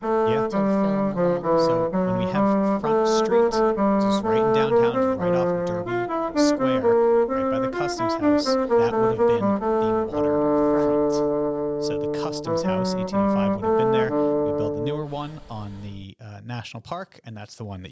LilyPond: \new Staff \with { instrumentName = "bassoon" } { \time 4/4 \tempo 4 = 128 a4 g4. f8 e4 | fis4 g4 a4 ais8 a8 | g4 a4 ais8 c'8 f4~ | f8 f'8 e'8 d'8 c'8 ais4 c'8~ |
c'8 f'8 e'8 d'8 c'8 ais8 a8 ais8 | g8 a4 d2~ d8~ | d2~ d8 e8 fis4 | g4 a4 d2 | }